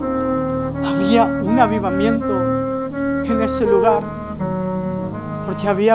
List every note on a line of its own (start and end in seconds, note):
0.00 0.72 C4
0.72 1.45 C#4
1.45 1.82 D#4
1.84 2.19 C#4
2.19 2.90 C4
2.90 3.26 C#4
3.26 3.63 C4
3.63 3.98 A#3
3.98 4.35 G#3
4.38 5.11 F#3
5.11 5.82 G#3